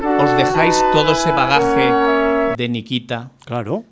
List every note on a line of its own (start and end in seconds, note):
0.00 0.52 D4
0.00 1.03 F#4
0.00 0.51 A4
0.00 0.52 F#5
0.52 1.02 D#4
0.52 1.55 B4
0.52 1.02 A5
1.02 1.52 E4
1.02 1.54 E4
1.02 1.52 G#5
1.52 2.54 A#3
1.52 2.55 C#4
1.52 2.55 C#5
1.52 2.06 F#5
2.06 2.55 E5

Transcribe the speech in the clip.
os dejáis todo ese bagaje de Nikita, Claro.